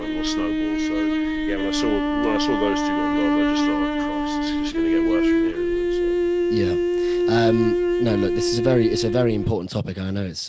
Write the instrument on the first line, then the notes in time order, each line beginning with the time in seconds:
viola
0.00 D#4
1.56 D4
4.74 E4
5.54 F4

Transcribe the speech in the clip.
and will snowball. So yeah when i saw when i saw those two got involved i just thought oh christ it's just going to get worse from here isn't it? So. Yeah. Um no look this is a very it's a very important topic i know it's